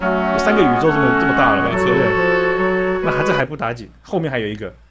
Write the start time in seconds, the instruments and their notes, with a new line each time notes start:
0.00 bassoon F#3, clarinet A3, oboe C#4, flute F#4
0.43 bassoon G#3, clarinet B3
0.83 bassoon A3, clarinet C#4, oboe F#4, flute C#5
1.30 bassoon G#3
1.70 bassoon F#3, clarinet F#4, oboe A4
2.15 bassoon F3
2.57 bassoon F#3
3.01 bassoon G#3, oboe B4